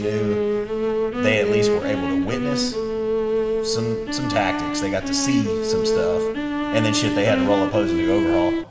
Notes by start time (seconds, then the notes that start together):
0.00 G#3
0.67 A3
1.12 B3
1.34 G#3
1.81 C#4
2.27 B3
2.71 A3
4.06 D4
5.01 C#4
5.44 A3
6.35 D4
7.25 C4
7.48 D4
7.74 E4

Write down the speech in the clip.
knew they at least were able to witness some some tactics. They got to see some stuff, and then shit they had to roll a pose and do overhaul.